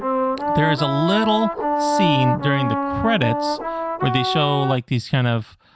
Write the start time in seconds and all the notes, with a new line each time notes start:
0.00 C4
0.38 D4
0.77 E4
1.60 D4
2.39 C#4
3.19 D4
3.60 E4
3.99 F#4